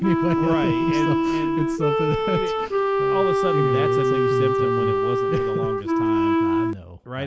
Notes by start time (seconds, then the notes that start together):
0.00 E4
1.78 A4
2.70 G4
5.84 E4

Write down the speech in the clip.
anyway. Right, and- So and- it's something that uh, all of a sudden, anyway, that's a new symptom when it wasn't for the longest time. I know, Right?